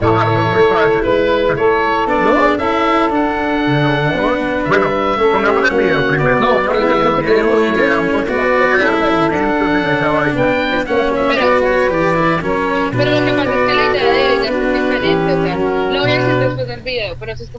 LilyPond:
<<
  \new Staff \with { instrumentName = "oboe" } { \time 4/4 \tempo 4 = 116 cis''2 b'4 cis''4 | d''4 e''4 fis''2~ | fis''4 e''2 fis''4 | d''4 e''4 cis''2 |
d''4 e''4 fis''2 | g''4 fis''8 e''8 d''8 cis''8 d''4 | cis''4 b'4 d''4 cis''4 | b'2 ais'4 b'4 | }
  \new Staff \with { instrumentName = "saxophone" } { \time 4/4 a'2 b'4 a'4~ | a'8 gis'8 a'2. | b'2 a'8 g'8 fis'4~ | fis'4 e'2. |
b'4 a'2. | b'4 cis''4 b'2 | ais'4 fis'4 b'8 a'8 g'4 | fis'4 g'4 fis'2 | }
  \new Staff \with { instrumentName = "cello" } { \time 4/4 e'1 | d'4 e'4 d'2~ | d'2 cis'2 | b2 a4 cis'4 |
fis'4 e'4 d'2~ | d'4 cis'4 fis'4 g'8 e'8 | cis'4 d'4 fis'4 e'8 cis'8 | d'4 cis'2 d'4 | }
  \new Staff \with { instrumentName = "tuba" } { \time 4/4 a,4 a4 gis4 a4 | b4 cis'4 d'2 | b4 g4 a4 ais4 | b4 gis4 a2 |
b4 cis'4 d'4 cis'4 | b4 ais4 b4 e4 | fis4 b,4 b4 ais4 | b4 e4 fis4 b,4 | }
>>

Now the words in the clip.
Fajardo es muy fácil. ¿No? No, bueno, pongamos el video primero. No, pero el video, que tenemos y veamos qué argumentos en esa vaina. Es que la propuesta de Francia a mí sí me gustó. Pero lo que pasa es que la idea de ellas es diferente, o sea, lo voy a decir después del video, pero eso está